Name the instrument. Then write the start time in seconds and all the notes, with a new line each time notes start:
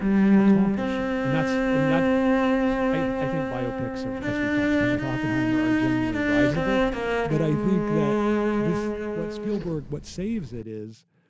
cello
0.00 G3
0.77 C4
4.21 D4
4.99 D#4
6.14 D4
6.55 C4
6.92 A#3
7.29 G#3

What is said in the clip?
accomplish it. And that's and that's I, I think biopics are, as we talked about with Oppenheimer, are generally risible. But I yeah. think that this what Spielberg what saves it is